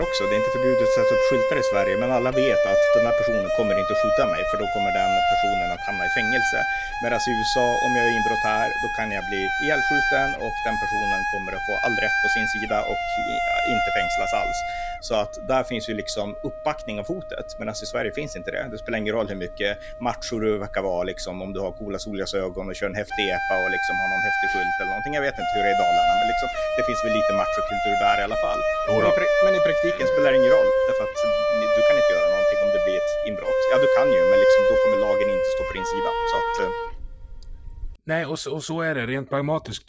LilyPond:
\new Staff \with { instrumentName = "violin" } { \time 4/4 \tempo 4 = 52 c''2 d''4 dis''4 | f''4 g''4 gis''2 | g''4 gis''4 g''4 f''4~ | f''4 dis''2.~ |
dis''1 | g''2 f''4 dis''4 | f''8 dis''8 d''4 c''4 d''4~ | d''4 c''2 ais'4 | }